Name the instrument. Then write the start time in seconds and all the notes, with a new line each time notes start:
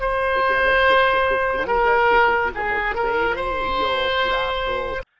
oboe
0.00 C5
1.67 A#4
2.55 G#4
2.95 A#4
3.35 C5